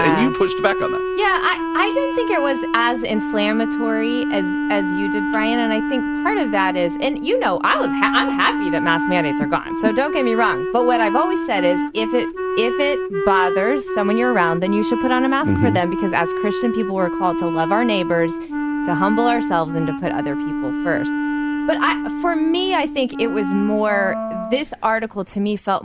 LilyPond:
\new Staff \with { instrumentName = "clarinet" } { \time 4/4 \tempo 4 = 78 fis'2 e'2 | d'1~ | d'2 cis'4 d'4~ | d'8 e'8 fis'4 e'4 d'8 e'8 |
fis'4 g'4 fis'4 e'4 | d'8 e'8 fis'4 e'2 | d'4. cis'8 d'2~ | d'2 cis'4 a4 | }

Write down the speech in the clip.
and you pushed back on that. Yeah, I, I didn't think it was as inflammatory as as you did, Brian. And I think part of that is, and you know, I was ha- I'm happy that mask mandates are gone. So don't get me wrong. But what I've always said is, if it if it bothers someone you're around, then you should put on a mask for them because as Christian people, we're called to love our neighbors, to humble ourselves, and to put other people first. But I, for me, I think it was more. This article to me felt